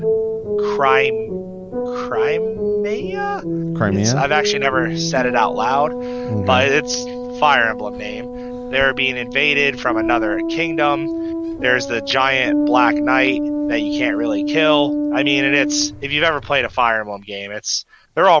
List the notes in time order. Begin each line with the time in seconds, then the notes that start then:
0.00 A3
0.44 G#3
0.85 A3
1.28 F#3
1.72 B3
2.13 A3
2.56 G#3
3.01 F#3
3.42 E3
3.86 F#3
4.28 G#3
4.71 E3
5.15 B3
9.86 E4
11.58 C#4
12.43 D4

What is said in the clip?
crime Crimea. Crimea. It's, I've actually never said it out loud, Okay. but it's Fire Emblem name. They're being invaded from another kingdom. There's the giant Black Knight that you can't really kill. I mean, and it's if you've ever played a Fire Emblem game, it's they're all